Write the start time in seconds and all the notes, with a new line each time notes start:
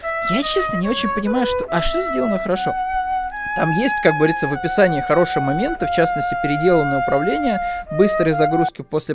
0.02 E5
0.41 D#5
0.82 C#5
1.24 B4
1.67 E5
2.51 F#5
3.30 G#5
4.53 F#5
5.78 F5
7.85 D#5
8.30 F5
8.48 F#5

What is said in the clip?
Я, честно, не очень понимаю, что... А что сделано хорошо? Там есть, как говорится, в описании хорошие моменты, в частности, переделанное управление, быстрые загрузки после